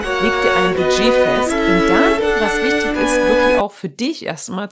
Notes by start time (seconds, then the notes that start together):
0.00 A#3 F#4 C#5 F#5
0.75 B3 B4 D#5
1.45 C#4 E4 A4 E5
2.18 D4 F#5
2.94 B3 B4 G#5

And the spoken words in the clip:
Leg dir ein Budget fest und dann, was wichtig ist, wirklich auch für dich erstmal